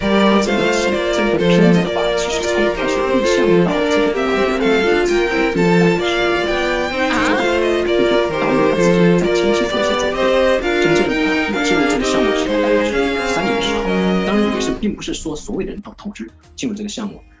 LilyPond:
<<
  \new Staff \with { instrumentName = "violin" } { \time 4/4 \tempo 4 = 130 d''4 f''4 d''4 c''8 d''16 dis''16 | d''4 dis''16 d''8. c''2 | d''4 e''4 f''4 g''4 | a''4 f''4 g''2 |
f''8 dis''8 d''4 c''2 | d''2 dis''4 f''4 | g''4 f''4 dis''4 c''4 | f''2 dis''2 | }
  \new Staff \with { instrumentName = "violin" } { \time 4/4 ais'4 c''4. ais'8 a'4 | ais'2. a'4 | ais'4 g'4 a'4 ais'4 | a'4 d''2 c''4~ |
c''4 ais'2 a'4 | ais'4 d''4 c''4 ais'4~ | ais'4. gis'8 g'4 gis'4~ | gis'4 ais'2 gis'8 fis'8 | }
  \new Staff \with { instrumentName = "viola" } { \time 4/4 g'4 f'2.~ | f'4 e'16 f'8. g'4 f'4 | d'4 c'4. f'4 e'8 | f'2. dis'4 |
f'2 g'4 f'4~ | f'4 g'2 f'4 | dis'4 d'4 dis'2 | cis'2. c'4 | }
  \new Staff \with { instrumentName = "cello" } { \time 4/4 g4 a4 ais4 f4 | ais4~ ais16 f'8. dis'8 c'8 f'8 f8 | ais4. c'16 ais16 a8 d'8 ais8 c'8 | f4 ais4 b4 c'8 ais8 |
a4 ais4 dis4 f4 | ais4 b4 c'4 d'4 | dis'4 ais4 c'8 ais8 gis4 | cis'8 c'8 ais8 gis8 fis4 gis4 | }
>>